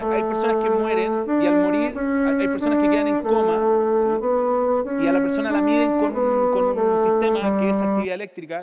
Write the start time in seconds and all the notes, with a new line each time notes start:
0.00 A3
1.26 D4
1.94 C#4
2.59 D4
3.23 A3
4.20 B3
4.84 C#4
5.48 D4
6.12 B3
6.74 A3
7.40 G3